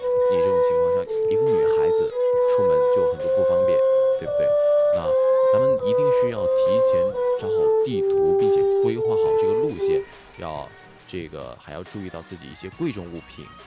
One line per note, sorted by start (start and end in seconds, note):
0.00 1.05 B4
1.07 2.11 A4
2.11 3.16 B4
3.16 4.22 C5
4.25 5.03 D5
5.03 5.79 C5
5.79 6.32 B4
6.34 7.13 C5
7.13 7.39 B4
7.39 7.89 A4
7.89 8.94 G4
8.94 9.73 A4
9.77 10.04 G4